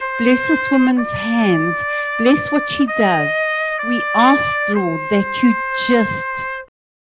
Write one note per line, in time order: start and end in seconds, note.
0.00 0.94 C5
0.96 2.86 D5
2.86 3.78 D#5
3.78 4.74 D5
4.75 6.65 C5